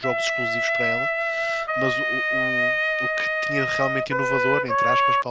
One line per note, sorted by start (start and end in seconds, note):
0.02 1.67 E5
1.67 4.08 D#5
4.10 4.66 B4
4.68 5.22 C#5